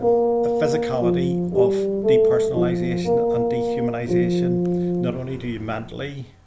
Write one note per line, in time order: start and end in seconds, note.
0.00 1.00 A#3
1.00 1.51 F3
1.53 2.03 G3
2.03 2.54 A3
2.54 3.04 F3
3.04 4.06 A#3
4.08 5.10 F3